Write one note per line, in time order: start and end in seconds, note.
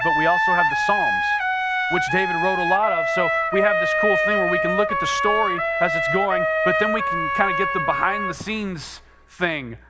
0.00 0.70 A5
0.70 1.40 G#5
1.40 2.08 F#5
2.08 2.78 G#5
2.82 3.51 E5
3.51 4.89 D#5
4.89 5.57 C#5
5.57 6.27 E5
6.29 6.98 D#5
6.98 8.37 C#5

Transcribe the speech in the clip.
but we also have the Psalms, which David wrote a lot of. So we have this cool thing where we can look at the story as it's going, but then we can kind of get the behind the scenes thing,